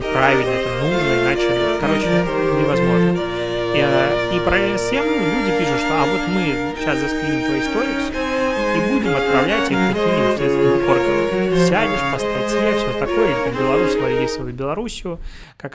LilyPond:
<<
  \new Staff \with { instrumentName = "violin" } { \time 4/4 \tempo 4 = 133 dis''2 f''4 d''4 | dis''8 d''8 c''2 d''4~ | d''2. f''4~ | f''2. g''4~ |
g''2 gis''2 | f''4 fis''8 f''8 dis''4 cis''4~ | cis''2 f''4 dis''4~ | dis''4 cis''4 c''4 ais'4 | }
  \new Staff \with { instrumentName = "violin" } { \time 4/4 ais'4 c''2 ais'4~ | ais'2 a'4 ais'4~ | ais'1~ | ais'1~ |
ais'2 c''2 | gis'4 cis''8 ais'8 c''4 gis'4 | ais'4. c''8 cis''4 c''4~ | c''4 ais'4 gis'2 | }
  \new Staff \with { instrumentName = "viola" } { \time 4/4 g'2 f'2 | dis'8 f'8 g'4 f'2~ | f'2. d'4~ | d'2. dis'4~ |
dis'1 | cis'2 gis'8 fis'8 f'4~ | f'4 fis'4 gis'2~ | gis'4 f'8 dis'16 cis'16 dis'2 | }
  \new Staff \with { instrumentName = "cello" } { \time 4/4 dis'8 d'8 c'8 ais8 a4 ais8 a8 | g8 f8 dis4 f4 ais,4~ | ais,2. ais4~ | ais2. dis'4~ |
dis'4 cis'4 c'4 gis4 | cis'8 c'8 ais8 fis8 gis4 cis4 | ais8 gis8 fis8 f8 dis8 cis8 gis4~ | gis4 ais4 c'8 cis'8 dis'4 | }
>>